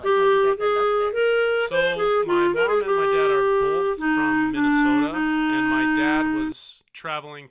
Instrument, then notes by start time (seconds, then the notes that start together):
clarinet
0.03 G4
0.57 G#4
1.12 A#4
1.71 C5
1.96 G#4
2.26 F4
2.54 A#4
2.68 G#4
2.85 G4
3.97 D#4
4.53 D4
5.10 D#4